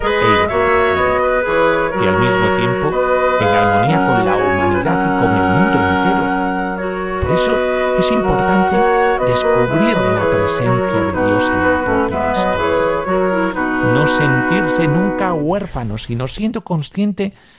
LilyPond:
<<
  \new Staff \with { instrumentName = "flute" } { \time 4/4 \tempo 4 = 124 dis''4 e''4 dis''4 cis''4~ | cis''2 dis''4 f''4 | fis''8. gis''4~ gis''16 fis''2~ | fis''2 cis''4 dis''4~ |
dis''4 fis''2 dis''4 | e''8 dis''8 cis''2 b'4~ | b'4 e''8 dis''8 cis''2 | b'1 | }
  \new Staff \with { instrumentName = "oboe" } { \time 4/4 b'4 cis''4. b'4. | ais'2 b'2 | ais'8. b'16 cis''8. b'16 ais'2~ | ais'2. b'4~ |
b'4 ais'4 cis''4 b'4~ | b'2 ais'4 fis'4~ | fis'4 b'2 ais'4 | fis'1 | }
  \new Staff \with { instrumentName = "clarinet" } { \time 4/4 gis'4 fis'2 gis'4 | fis'2. gis'4 | cis'8 fis'4 f'8 cis'2~ | cis'2 fis'2~ |
fis'1 | e'8 fis'8 gis'4 fis'8 e'8 dis'4~ | dis'8 cis'8 b4 gis'4 fis'8 e'8 | dis'1 | }
  \new Staff \with { instrumentName = "bassoon" } { \time 4/4 gis4 ais4 b4 e4 | fis2 b4 gis4 | fis4 cis4 fis2~ | fis2. b4~ |
b4 fis4 ais4 b8 ais8 | gis8 fis8 e4 fis4 b,4 | b8 a8 gis8 fis8 e4 fis4 | b,1 | }
>>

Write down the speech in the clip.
e irrepetible, y al mismo tiempo en armonía con la humanidad y con el mundo entero. Por eso es importante descubrir la presencia de Dios en la propia historia. No sentirse nunca huérfano, sino siendo consciente